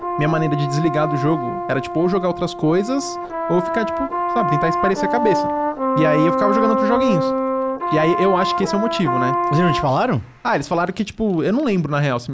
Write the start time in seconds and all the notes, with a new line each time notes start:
0.00 F4
3.29 E4
4.11 F4
4.93 D4
5.75 C4
7.80 F4
8.64 E4
9.04 F4